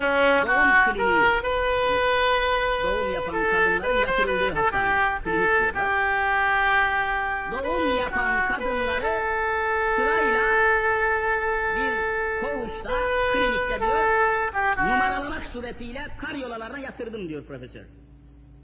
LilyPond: \new Staff \with { instrumentName = "oboe" } { \time 4/4 \tempo 4 = 126 cis'4 fis'4 ais'4 b'4~ | b'2. a'4 | b'8 c''8 b'8 a'8 g'4 a'4 | g'1 |
b'4 fis'4 b'4 a'4~ | a'1~ | a'2. b'4~ | b'4 a'4. g'8 fis'4 | }